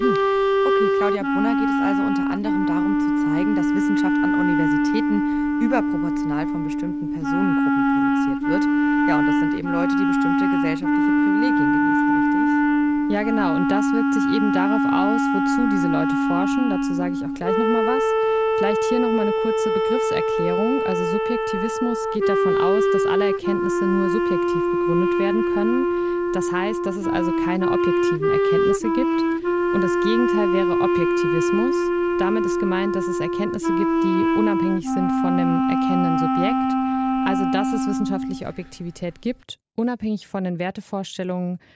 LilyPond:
\new Staff \with { instrumentName = "clarinet" } { \time 4/4 \tempo 4 = 50 g'4 cis'4 d'2~ | d'2 cis'4 d'4 | cis'4 d'2 cis'4~ | cis'2~ cis'8 a'4.~ |
a'2~ a'8 g'4 f'8~ | f'2~ f'8 e'8 f'8 g'8 | e'8 f'2.~ f'8 | e'4 c'2. | }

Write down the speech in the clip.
Okay, Claudia Brunner geht es also unter anderem darum zu zeigen, dass Wissenschaft an Universitäten überproportional von bestimmten Personengruppen produziert wird. Ja, und das sind eben Leute, die bestimmte gesellschaftliche Privilegien genießen, richtig? Ja, genau. Und das wirkt sich eben darauf aus, wozu diese Leute forschen. Dazu sage ich auch gleich nochmal was. Vielleicht hier nochmal eine kurze Begriffserklärung. Also Subjektivismus geht davon aus, dass alle Erkenntnisse nur subjektiv begründet werden können. Das heißt, dass es also keine objektiven Erkenntnisse gibt. Und das Gegenteil wäre Objektivismus. Damit ist gemeint, dass es Erkenntnisse gibt, die unabhängig sind von dem erkennenden Subjekt. Also, dass es wissenschaftliche Objektivität gibt, unabhängig von den Wertevorstellungen